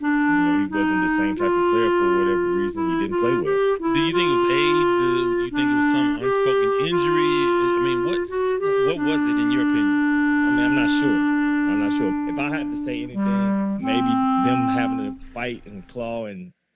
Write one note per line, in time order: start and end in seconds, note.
0.00 0.68 D4
0.68 1.36 D#4
1.36 2.73 F4
2.73 3.07 E4
3.08 3.43 F4
3.43 3.77 G4
3.79 4.11 E4
4.11 5.49 F4
5.50 6.18 D4
6.19 6.88 G4
6.89 8.27 F4
8.27 8.59 F#4
8.59 8.93 G4
8.94 13.08 D4
13.11 13.80 G3
13.80 15.18 C4